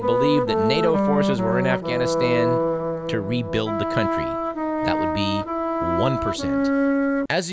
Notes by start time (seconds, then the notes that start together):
0.00 B3
0.46 A3
0.91 G3
1.36 F#3
1.81 E3
3.64 E4
4.55 D#4
5.45 E4
6.37 C#4